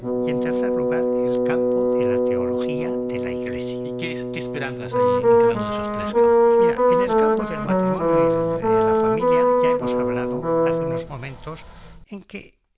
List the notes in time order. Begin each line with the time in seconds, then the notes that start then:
0.00 B2
4.90 B3
5.22 A#3
5.53 G#3
6.12 A#3
6.75 B3
7.07 A3
7.36 G#3
7.67 F#3
7.97 E3
8.61 A3
9.18 B3
9.78 B2
10.41 E3